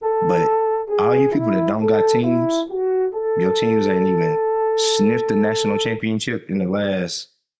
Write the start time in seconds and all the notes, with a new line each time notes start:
0.01 A4
0.88 G#4
1.32 E4
1.80 A4
2.22 E4
2.69 F#4
3.12 A4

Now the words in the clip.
But all you people that don't got teams, your teams ain't even sniffed the national championship in the last,